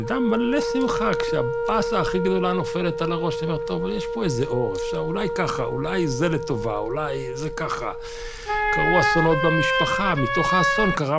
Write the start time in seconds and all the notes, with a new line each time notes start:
0.00 A#4
8.45 G#4
9.30 C5
10.16 C#5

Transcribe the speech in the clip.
יודע, מלא שמחה, כשהבאסה הכי גדולה נופלת על הראש, אני אומר, טוב, אבל יש פה איזה אור, אפשר, אולי ככה, אולי זה לטובה, אולי זה ככה. קרו אסונות במשפחה, מתוך האסון קרה